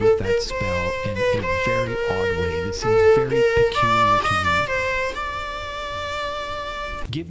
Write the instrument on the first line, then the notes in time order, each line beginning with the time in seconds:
viola
0.00 A4
0.23 A#4
0.49 C5
1.15 B4
1.43 C5
1.86 A#4
2.81 A4
3.30 A#4
3.74 D5
4.23 D#5
4.44 D5
4.67 C5
5.14 D5